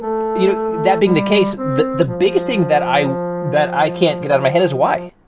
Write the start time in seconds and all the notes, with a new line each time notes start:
0.00 A3
1.04 G3
1.56 C4
2.06 F3